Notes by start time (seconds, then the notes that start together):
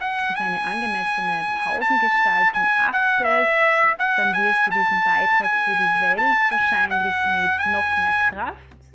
0.00 F#5
0.35 G#5
1.80 A5
2.53 G#5
2.92 F#5
3.24 E5
3.98 F#5
4.33 G#5
4.71 A5
5.43 G#5
6.17 A5
6.51 G#5
6.90 F#5
7.58 G#5